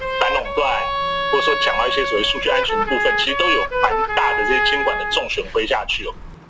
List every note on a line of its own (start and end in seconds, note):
0.00 0.41 C5
0.44 2.45 C#5
2.45 2.66 B4
2.68 2.86 A4
2.86 3.26 G#4
3.27 3.67 C#5
3.71 3.89 B4
3.89 4.07 A4
4.07 5.30 G#4